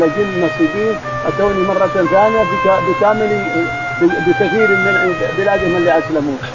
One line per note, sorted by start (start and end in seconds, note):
0.00 1.02 D#5
1.03 2.04 D5
2.04 3.04 C5
3.04 4.06 F5
4.08 4.58 G5
4.58 5.08 F5
5.08 6.09 D#5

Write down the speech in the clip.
جن نصيبين أتوني مرة ثانية بكامل بكثير من بلادهم اللي أسلموا.